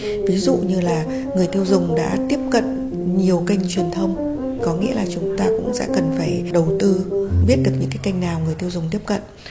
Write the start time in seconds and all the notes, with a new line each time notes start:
0.00 G#3
0.19 G3
0.40 F3
0.85 A#3
1.05 C4
1.24 C#4
1.66 C4
1.88 A#3
2.10 C4
2.91 F3
3.76 F4
3.94 E4
4.16 D4
4.37 C4
4.58 A#3
4.80 C4
5.00 F3
5.20 G3
5.41 A3
5.64 B3
5.87 C4
6.25 F3
6.65 G3
6.85 F3
7.09 G3
7.28 F2
7.50 C3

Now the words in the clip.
Ví dụ như là người tiêu dùng đã tiếp cận nhiều kênh truyền thông có nghĩa là chúng ta cũng sẽ cần phải đầu tư biết được những cái kênh nào người tiêu dùng tiếp cận.